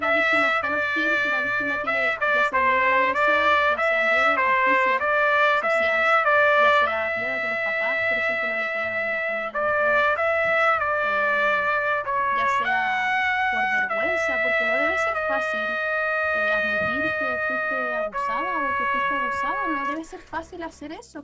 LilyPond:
\new Staff \with { instrumentName = "trumpet" } { \time 4/4 \tempo 4 = 96 e''4 d''2 e''8 d''8 | c''4 d''4 e''4 c''4 | d''4 e''4 d''4 e''4~ | e''2.~ e''16 d''8.~ |
d''16 e''4 d''2 cis''8.~ | cis''16 fis''2 e''4.~ e''16~ | e''16 dis''2.~ dis''8.~ | dis''4 cis''2. | }